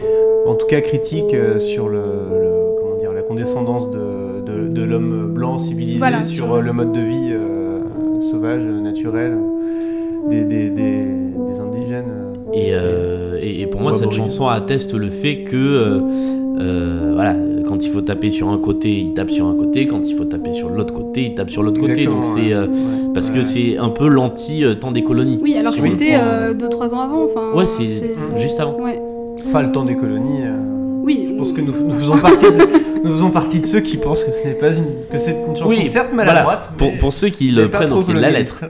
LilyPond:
\new Staff \with { instrumentName = "tuba" } { \time 4/4 \tempo 4 = 53 a4 gis4 a4 b4 | e2 e'4 dis'4 | e'4 d'8 c'8 b4 a4 | g2 c'4 d'4 |
dis'4 d'4 ais4 dis'4 | c'4 ais4 dis'8 d'8 c'8 ais8 | a4 ais4 c'2 | d'4 dis'4 a4 ais4 | }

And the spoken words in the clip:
en tout cas, critique euh, sur le, le- comment dire, la condescendance de, de, de l'homme blanc civilisé Voilà, sur sur- euh, le mode de vie euh, sauvage, euh, naturel des, des, des, des indigènes. euh, Et, euh, et, et pour moi, cette chanson atteste le fait que euh, voilà, quand il faut taper sur un côté, il tape sur un côté, quand il faut taper sur l'autre côté, il tape sur l'autre côté. Donc c'est euh, Ouais. parce Ouais. que c'est un peu l'anti euh, temps des colonies. Oui, alors que Si c'était prend, euh, 2-3 ans avant. Enfin, Ouais, c'est juste avant. Ouais. Enfin, le temps des colonies. euh, Oui, Je pense que nous, nous faisons partie de, nous faisons partie de ceux qui pensent que ce n'est pas une que c'est une chanson Oui, certes voilà. maladroite, Pour, mais, pour ceux qui le prennent au pied de la lettre.